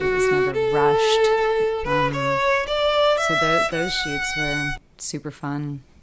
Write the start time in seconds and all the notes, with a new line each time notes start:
0.00 F#4
0.53 A4
1.84 B4
2.13 C#5
2.67 D5
3.17 E5
3.71 F#5